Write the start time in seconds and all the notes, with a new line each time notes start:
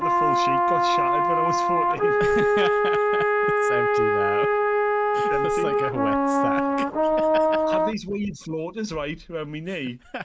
0.00 F4
1.99 G#4
5.93 C#4
6.94 D#4